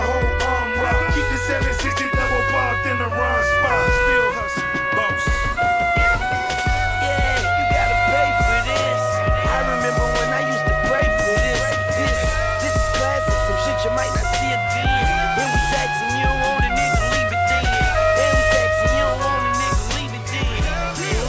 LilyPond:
\new Staff \with { instrumentName = "trumpet" } { \time 4/4 \tempo 4 = 97 b'2. cis''4~ | cis''4 d''4 b'4 cis''4~ | cis''4 f''4 fis''2 | f''2 dis''2~ |
dis''1~ | dis''2. f''4 | g''4 gis''2 f''8 dis''8 | f''8 fis''8 dis''2 cis''4 | }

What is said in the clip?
whole arm rocked. Keep the 760 double parked in the wrong spot. Still you might not see again. And we taxing you don't want a nigga, leave it then. And we taxing you don't want a nigga, leave it then. And